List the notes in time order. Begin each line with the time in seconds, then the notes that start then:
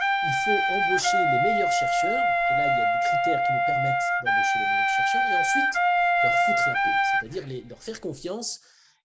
0.00 G5
1.03 F5
4.25 G5
5.74 F5
6.74 G5